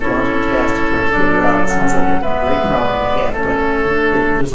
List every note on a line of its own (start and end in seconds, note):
0.00 1.12 C#4
0.00 1.10 E4
0.00 2.21 A4
0.00 1.11 C#5
1.10 2.22 F#3
1.10 1.66 D4
1.10 1.66 D5
1.66 2.22 C#4
1.66 2.22 F#5
2.21 3.33 G#3
2.21 3.33 B3
2.21 3.32 B4
2.21 2.76 E5
2.76 3.31 D5
3.32 4.41 A3
3.32 3.88 C#4
3.32 4.41 A4
3.32 4.41 C#5
3.88 4.41 D4